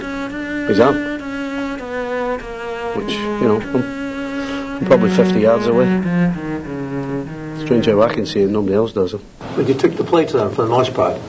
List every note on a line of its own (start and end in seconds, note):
0.00 0.30 C#4
0.30 1.19 D4
1.19 1.79 C#4
1.79 2.39 B3
2.39 3.00 A#3
3.00 3.60 G#3
3.63 4.81 C#4
4.81 5.42 F#3
5.43 5.72 G#3
5.72 6.02 F#3
6.03 6.34 F3
6.34 6.64 D#3
6.65 7.26 C#3
7.26 8.47 D#3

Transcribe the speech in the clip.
his arm. Which, you know, I'm, I'm probably 50 yards away. Strange how I can see it, nobody else does it. But you took the play to them for the most part.